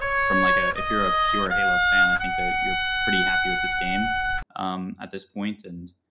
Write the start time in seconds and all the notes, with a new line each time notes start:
0.00 C#5
0.75 D#5
1.49 F5
2.19 F#5